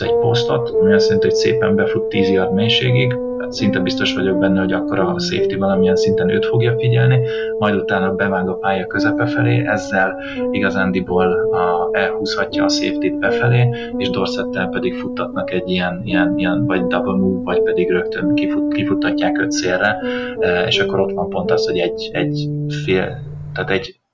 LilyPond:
\new Staff \with { instrumentName = "tuba" } { \time 4/4 \tempo 4 = 84 ais4 a2 ais4 | b4 c'4 d'4 f8 g8 | a1~ | a8 d'4 cis'4 b4 a8~ |
a4. d'4 ais4 b8~ | b4. cis'4 d'4 b8~ | b8 a4 d'2 cis'8 | b8 a8 g4 a4 d4 | }